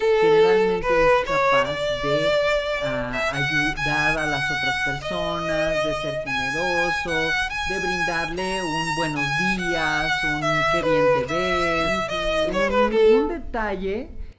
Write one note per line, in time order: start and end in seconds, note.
0.00 0.81 A4
0.82 1.23 B4
1.26 1.64 C#5
1.64 3.10 D5
3.12 3.33 E5
3.33 3.74 F#5
3.77 4.17 G#5
4.17 5.00 F#5
5.01 6.26 D#5
6.26 7.07 G#5
7.07 7.49 F#5
7.49 8.33 G#5
8.37 9.16 A#5
9.16 9.57 G#5
9.58 10.41 F#5
10.41 10.82 E5
10.82 11.24 B4
11.28 12.08 E5
12.08 12.50 D#5
12.52 12.70 C#5
12.70 12.91 B4
12.91 13.33 A4